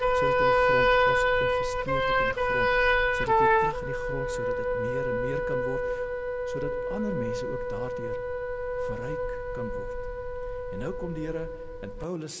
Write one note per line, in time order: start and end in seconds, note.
0.00 1.85 B4
1.87 2.33 C5
2.36 3.27 B4
3.27 3.73 A4
3.73 12.04 B4